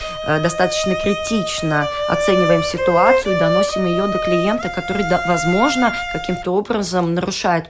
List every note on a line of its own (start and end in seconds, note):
0.00 1.81 D#5
1.81 2.73 D5
2.77 3.23 C5
3.24 3.70 D5
3.70 4.59 D#5
4.59 6.44 F5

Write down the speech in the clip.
э, достаточно критично оцениваем ситуацию и доносим ее до клиента, который, возможно, каким-то образом нарушает